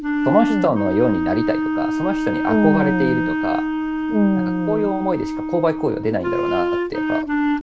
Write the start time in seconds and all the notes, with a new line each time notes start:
0.00 D4
0.72 D#4
6.21 F4
6.90 D#4
7.25 D4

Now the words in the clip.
その人のようになりたいとか、その人に憧れているとか、うん。なんかこういう思いでしか購買行為は出ないんだろうなってやっぱ